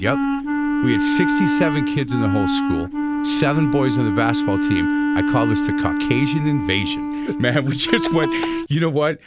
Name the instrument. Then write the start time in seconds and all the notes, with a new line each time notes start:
clarinet
0.00 C#4
0.43 D4
2.05 C#4
2.91 D4
7.83 E4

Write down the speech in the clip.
"Yep." We had 67 kids in the whole school seven boys on the basketball team. I call this the Caucasian invasion. Man, we just went, you know what?